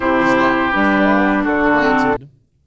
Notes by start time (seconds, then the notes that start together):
0.00 C3 E4 G4 C5
0.71 G3 D4 B4
1.43 D3 F#4 A4
1.79 C4